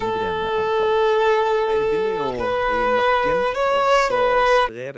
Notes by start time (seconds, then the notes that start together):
0.00 A4
2.39 B4
3.54 C#5
4.10 B4